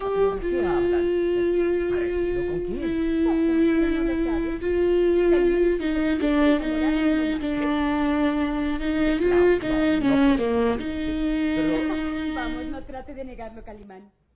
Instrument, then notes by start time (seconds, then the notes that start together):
viola
0.00 G4
0.41 F4
2.80 E4
4.60 F4
5.80 D#4
6.21 D4
6.60 D#4
7.40 D4
8.80 D#4
9.19 F4
9.61 D#4
10.01 C#4
10.38 A#3
10.78 D#4